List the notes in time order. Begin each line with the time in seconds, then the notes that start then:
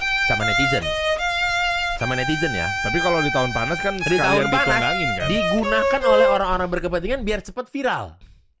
0.00 G5
0.40 F5
0.81 D#5
1.18 F5
2.00 G5
3.99 G#5
4.41 F5
5.19 D#5
5.63 C#5
6.00 C5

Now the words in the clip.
sama netizen. Sama netizen ya. Tapi kalau di tahun panas kan Di tahun panas, kan? digunakan oleh orang-orang berkepentingan biar cepat viral.